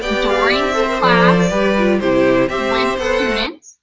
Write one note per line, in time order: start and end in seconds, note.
0.00 0.50 B3
0.00 0.74 G4
0.00 0.75 D5
0.00 0.26 G5
0.29 0.53 F5
0.53 1.02 C4
0.53 1.02 E5
0.74 0.86 A4
0.74 1.48 C5
0.88 0.98 A#4
0.98 1.51 F3
0.98 1.48 A4
0.98 1.99 D5
1.48 2.00 G3
1.48 1.74 G4
1.48 1.98 B4
1.78 2.01 F4
1.99 2.48 C3
1.99 2.49 E4
1.99 2.50 G4
1.99 2.48 C5
2.48 2.98 C4
2.48 2.98 G4
2.48 3.46 C5
2.48 2.98 E5
2.98 3.23 B3
2.98 3.46 A4
2.98 3.46 F#5
3.23 3.46 A3